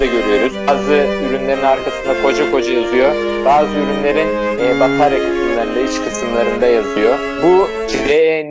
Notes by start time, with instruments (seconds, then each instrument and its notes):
0.00 cello C4, viola G4, violin C5 D#5
0.50 cello G3, violin B4 D5
1.51 cello C4, violin C5 D#5
1.81 cello A#3
2.03 cello A3, viola F4, violin F5
2.52 cello A#3, violin A#4
2.58 violin D5
3.04 cello G#3
3.55 cello G3, viola D#4, violin D#5
4.07 cello G#3, violin G#4 C5
4.57 cello C#3, viola C#4, violin F5
5.05 cello C#4, viola F4, violin D#5
5.34 violin C#5
5.57 cello C4, viola D#4, violin D#5
6.09 cello G#3, viola G#4, violin C5
6.60 cello C#4, violin C#5 E5
7.62 cello A3, viola A4
7.86 viola E4, violin F#5
8.00 violin G5